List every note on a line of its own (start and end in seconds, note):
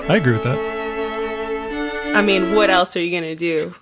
0.00 1.71 A3
0.00 1.68 C#4
0.00 2.80 A4
0.00 1.69 E5
1.69 2.25 D4
1.69 2.27 D4
1.69 2.27 F#5
2.25 2.80 C#4
2.25 2.80 E4
2.25 2.80 E5